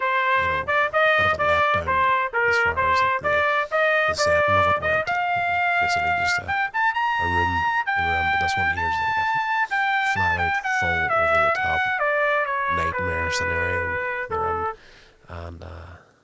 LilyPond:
\new Staff \with { instrumentName = "trumpet" } { \time 4/4 \tempo 4 = 130 c''4. d''8 dis''4 d''4 | c''4 ais'4 c''4 d''4 | dis''4 d''4. dis''8 f''4~ | f''2 g''8 a''8 ais''4~ |
ais''4 g''2 a''4~ | a''4 g''4 a''8 g''8 fis''4 | e''4 fis''4 d''4 cis''4 | b'2. a'4 | }